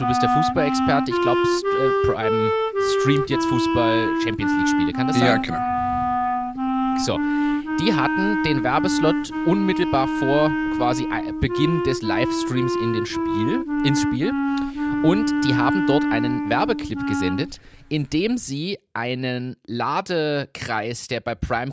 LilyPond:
\new Staff \with { instrumentName = "clarinet" } { \time 4/4 \tempo 4 = 110 b4 c'4 f'4 g'4 | a'4 g'4 e'2 | d'4 c'4 b2 | c'4 d'4 dis'2 |
d'4 dis'2.~ | dis'4 f'4 e'4 f'4 | e'4 d'4 cis'4 d'4~ | d'2. cis'4 | }